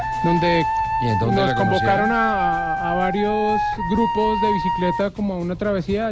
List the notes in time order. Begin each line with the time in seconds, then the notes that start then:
0.00 A5
1.26 G5
3.12 G#5
3.77 A#5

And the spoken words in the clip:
donde ¿Y en dónde nos convocaron a, a varios grupos de bicicleta como a una travesía,